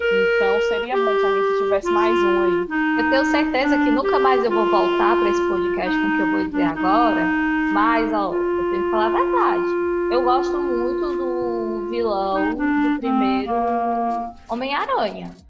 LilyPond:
\new Staff \with { instrumentName = "clarinet" } { \time 4/4 \tempo 4 = 134 ais'2 g'2 | f'2 dis'2 | d'4 g'4 f'2~ | f'4 dis'4. d'8 dis'4~ |
dis'2~ dis'8 f'4.~ | f'1~ | f'2.~ f'8 dis'8 | d'4 c'4 ais2 | }